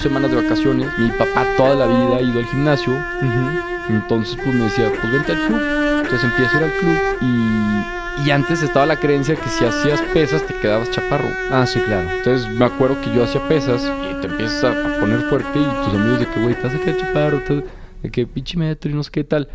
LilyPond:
\new Staff \with { instrumentName = "cello" } { \time 4/4 \tempo 4 = 109 dis'4. f'8 g'4 c'4 | f'1 | g'4 f'8 dis'8 d'4 f'4 | g'4 f'2.~ |
f'4 e'8 d'8 e'16 fis'16 g'8 fis'4~ | fis'2. cis'4~ | cis'2 d'2 | cis'4 d'8 e'8 fis'2 | }